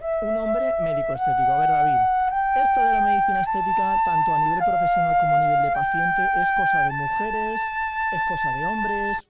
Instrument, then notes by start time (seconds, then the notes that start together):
flute
0.00 E5
1.14 F#5
2.30 G5
3.45 A5
4.59 F5
5.74 G5
6.89 A5